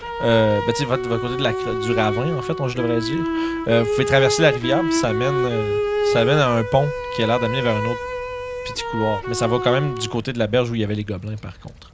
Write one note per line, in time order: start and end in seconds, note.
0.00 0.90 A#4
0.90 2.75 F#4
2.77 3.68 E4
3.68 4.60 G#4
4.62 5.07 E4
5.07 5.50 F#4
5.50 6.42 G#4
6.45 8.76 B4
8.77 9.23 A#4
9.23 10.15 F#4